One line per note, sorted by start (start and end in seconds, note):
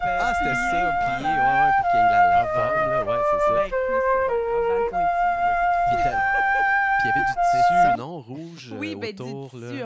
0.00 1.21 F5
1.22 1.82 G5
1.82 2.42 F5
2.42 3.04 D#5
3.05 3.66 D5
3.71 4.28 C5
4.28 4.89 A#4
4.91 6.11 F5
6.11 7.33 G5
7.35 7.95 F5